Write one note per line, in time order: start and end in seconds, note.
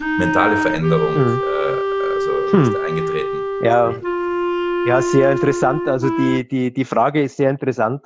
0.00 0.79 D#4
0.80 4.00 G4
4.01 5.99 F4
5.99 6.39 E4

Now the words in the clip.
mentale Veränderung mhm. äh, also mhm. eingetreten. Ja. ja, sehr interessant. Also die, die, die Frage ist sehr interessant.